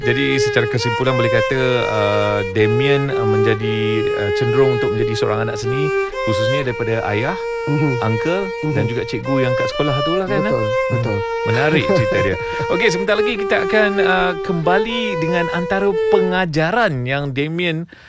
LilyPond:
\new Staff \with { instrumentName = "violin" } { \time 4/4 \tempo 4 = 117 gis'4. ais'8 c''4 ais'4~ | ais'4 gis'4 g'4 gis'4~ | gis'2. g'4 | c''4 ais'2.~ |
ais'2 c''4 d''4 | c''4. ais'4. c''4 | ais'4. gis'8 g'2~ | g'8 a'8 b'2 a'4 | }